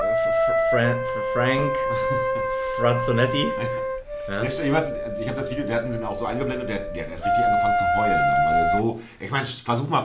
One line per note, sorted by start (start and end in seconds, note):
0.00 0.80 E5
0.82 4.01 C5
4.01 7.21 D5
7.21 8.81 F5